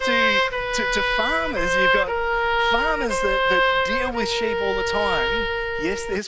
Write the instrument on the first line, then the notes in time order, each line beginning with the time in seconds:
oboe
0.00 C5
0.51 B4
1.55 C5
2.07 A#4
3.09 C5
4.13 A#4